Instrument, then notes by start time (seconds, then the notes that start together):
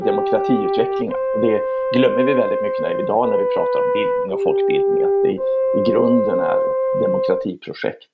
horn
0.00 G4
1.08 C5
3.21 B4
4.29 G4
5.36 C5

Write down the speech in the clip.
demokratiutvecklingen. Och det glömmer vi väldigt mycket när, idag när vi pratar om bildning och folkbildning, att det i, i grunden är ett demokratiprojekt